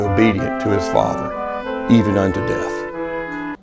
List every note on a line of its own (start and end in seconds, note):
0.00 0.33 B3
0.00 0.34 D4
0.00 0.36 D5
0.00 0.32 F5
0.35 1.32 C4
0.35 0.64 C4
0.35 0.67 G4
0.35 0.98 E5
0.64 0.96 A3
0.64 0.97 C5
0.97 1.32 F#3
0.97 1.29 A4
0.97 1.63 D5
1.29 1.62 G#3
1.29 1.62 B3
1.29 1.94 B4
1.62 2.27 A3
1.62 1.94 C4
1.62 2.29 C5
1.95 2.27 E4
1.95 2.92 A4
2.29 2.91 D3
2.29 2.92 F4
2.29 3.55 B4
2.91 3.55 E3
2.91 3.24 E4
2.91 3.55 G#4
3.25 3.55 D4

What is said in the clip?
obedient to his Father, even unto death.